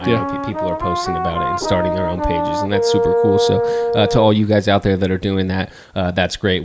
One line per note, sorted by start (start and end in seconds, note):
0.00 0.53 C#4
0.53 0.80 D#4
0.80 1.05 F4
1.05 1.32 F#4
1.34 1.61 F4
1.63 2.16 D#4
2.16 2.69 D4
2.69 4.31 A#3